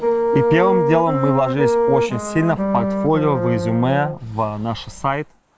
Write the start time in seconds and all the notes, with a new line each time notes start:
0.00 A#3
1.04 C4
1.57 A#3
2.08 G#3
2.56 G3
3.12 F3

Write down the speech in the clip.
И первым делом мы вложились очень сильно в портфолио, в резюме, в наш сайт